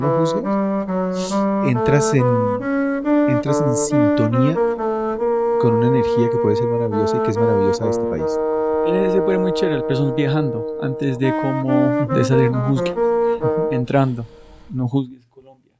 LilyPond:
\new Staff \with { instrumentName = "bassoon" } { \time 4/4 \tempo 4 = 139 e4 g4 fis4 g4 | a4 b4 cis'4 d'4 | d4 d'4 c'8 ais8 a4 | ais1 |
a4 ais4 ais,4 dis4~ | dis1~ | dis2 dis'4 d'4 | c'8 ais8 gis8 f8 ais4 dis4 | }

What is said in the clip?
lo juzgas, entras en, entras en sintonía con una energía que puede ser maravillosa y que es maravillosa de este país. En ese se pone muy chévere, las personas viajando antes de como de salir, no juzgues. Entrando, no juzgues.